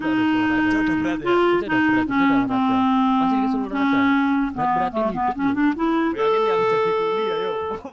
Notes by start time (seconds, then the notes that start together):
0.00 D#4
1.22 F4
1.66 D#4
2.06 C#4
2.46 C4
3.70 C#4
4.54 B3
4.91 A3
5.13 B3
5.35 C#4
5.53 D4
5.75 E4
6.15 A4